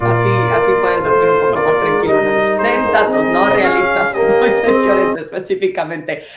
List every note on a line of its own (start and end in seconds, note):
0.00 0.50 A#2
0.00 2.05 F4
0.00 1.06 A#4
0.00 1.02 D5
0.50 1.02 A#3
1.03 1.55 A3
1.03 1.54 C5
1.54 1.80 A#3
1.54 2.58 A#4
1.54 2.06 D5
1.80 2.06 G#3
2.05 2.58 G3
2.05 3.61 D#4
2.05 2.58 D#5
2.58 2.84 G#3
2.58 4.12 G#4
2.58 3.09 C5
2.85 3.06 A#3
3.06 3.58 C4
3.06 3.63 D#5
3.59 4.62 C#4
3.59 4.14 C#4
3.59 4.13 F5
4.12 4.65 A#3
4.12 4.64 G4
4.12 5.15 D#5
4.65 5.15 C4
4.65 5.15 G#4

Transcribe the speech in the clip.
Así, así puedes dormir un poco más tranquilo en la noche. Sensatos, no realistas, Moisés Llorente específicamente.